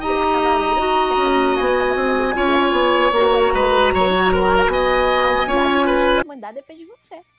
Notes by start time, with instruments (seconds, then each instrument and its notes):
0.00 bassoon D#4, clarinet G4, oboe D#5, flute A#5
0.78 clarinet F#4
1.17 bassoon C#4
1.55 bassoon B3, flute G#5
1.94 bassoon C4
2.33 bassoon C#4, clarinet F4, oboe C#5
2.72 bassoon B3
3.11 bassoon A#3, clarinet F#4, flute A#5
3.54 bassoon G#3, oboe B4
3.94 bassoon F#3, oboe C#5
4.32 oboe A#4
4.67 bassoon B3, oboe D#5, flute G#5
5.46 bassoon C#4, clarinet F4, oboe C#5
5.86 oboe B4